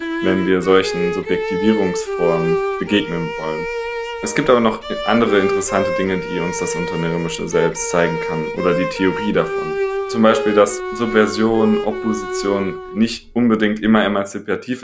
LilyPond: \new Staff \with { instrumentName = "violin" } { \time 4/4 \tempo 4 = 146 e'4. fis'8 gis'4 a'4~ | a'4 g'2 ais'4~ | ais'2.~ ais'8. d''16~ | d''8. g'4 c''4 ais'4~ ais'16~ |
ais'2~ ais'16 a'8 ais'4~ ais'16~ | ais'8. c''4 ais'4 g'4~ g'16~ | g'4 gis'4 fis'2 | gis'4 fis'2. | }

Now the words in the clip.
wenn wir solchen Subjektivierungsformen begegnen wollen. Es gibt aber noch andere interessante Dinge, die uns das Unternehmerische selbst zeigen kann oder die Theorie davon. Zum Beispiel, dass Subversion, Opposition nicht unbedingt immer emanzipativ